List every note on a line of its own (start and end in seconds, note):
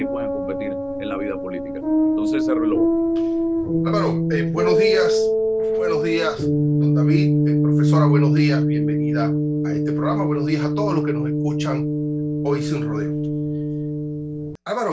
0.00 1.82 C#4
1.82 2.73 D#4
2.74 3.65 E4
3.65 4.55 E3
4.55 6.36 A3
6.38 14.55 D3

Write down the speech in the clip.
y puedan competir en la vida política. Entonces se reloj. Álvaro, eh, buenos días, buenos días, don David, eh, profesora, buenos días, bienvenida a este programa, buenos días a todos los que nos escuchan hoy sin rodeo. Álvaro,